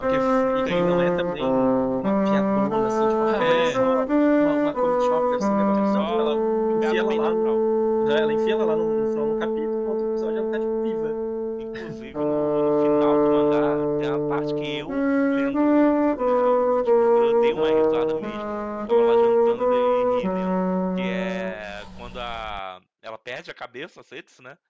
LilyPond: \new Staff \with { instrumentName = "bassoon" } { \time 4/4 \tempo 4 = 89 c'4 f4 c4 g4 | a4 b8 c'8 d'4 b4 | g4 a2.~ | a1~ |
a2 d2~ | d2 cis'4 d'4 | b4 ais4 dis4 gis4 | ais4 b4 fis2 | }